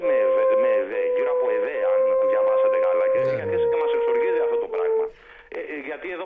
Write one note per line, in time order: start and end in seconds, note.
0.00 0.85 C5
0.90 1.73 B4
1.73 3.41 C5
3.41 4.68 A#4
4.69 5.11 A4